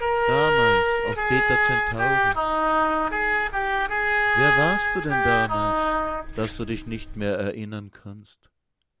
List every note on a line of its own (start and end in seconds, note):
0.00 1.15 A#4
1.15 1.93 G#4
1.98 2.34 G4
2.34 3.11 D#4
3.11 3.49 G#4
3.52 3.89 G4
3.89 5.05 G#4
5.09 5.48 G4
5.48 6.26 D#4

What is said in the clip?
damals auf Beta Centauri. Wer warst du denn damals, dass du dich nicht mehr erinnern kannst?